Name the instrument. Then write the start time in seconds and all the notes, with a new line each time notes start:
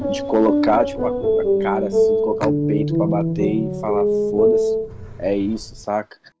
tuba
0.00 C#4
0.45 D4
0.72 C#4
0.98 B3
1.22 A3
1.43 G3
1.91 A3
2.41 D3
2.89 E3
3.38 F#3
3.86 G#3
4.36 A3